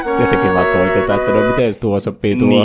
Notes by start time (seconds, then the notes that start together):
0.00 A#3 C#4 C#5 F#5
0.53 F#4 E5
1.07 B3 B4 D#5